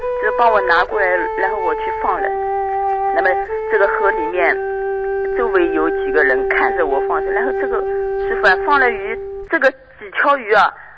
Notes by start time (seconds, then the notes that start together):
0.00 B4
0.90 A4
2.17 G4
3.48 A4
4.32 G4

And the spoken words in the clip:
就是帮我拿过来，然后我去放了。那么这个河里面周围有几个人看着我放生，然后这个师傅啊放了鱼，这个几条鱼啊，